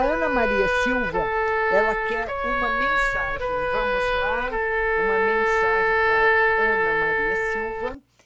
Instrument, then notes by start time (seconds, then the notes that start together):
oboe
0.00 B4
1.12 A4
2.27 C#5
3.40 B4
4.50 A4